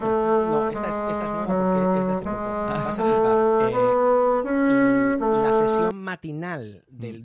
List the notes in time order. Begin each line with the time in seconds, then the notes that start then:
0.00 A3
0.73 G#3
1.47 F#3
2.24 G#3
2.97 A3
3.71 B3
4.43 C#4
5.20 A3